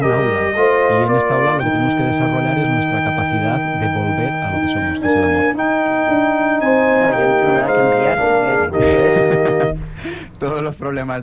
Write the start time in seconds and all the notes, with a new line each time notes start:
0.00 G3 G4 A#4 D#5
0.55 A3 F4 C5
1.07 A#3 A#4 D5
1.59 D#3 D#4 G5
4.53 D#4
5.01 A#3 D4 G#5
5.53 D#4 G5
6.08 D4
6.60 C4 C5 G#5
7.12 A#3 G4 G5
7.64 G#3 C5 F5
8.16 A#3 D4 A#4
8.46 G#4
8.69 D#3 A#3 G4 D#5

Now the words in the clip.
un aula. Y en esta aula lo que tenemos que desarrollar es nuestra capacidad de volver a lo que somos, que es el amor. No, yo no tengo nada que ampliar, te voy a decir con todo esto. Todos los problemas